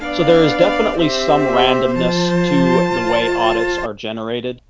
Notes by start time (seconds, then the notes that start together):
0.00 B3 D4 D5 F5
0.94 C4 G4 C5 E5
1.95 F3 F4 A5
2.92 F4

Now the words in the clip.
So there is definitely some randomness to the way audits are generated.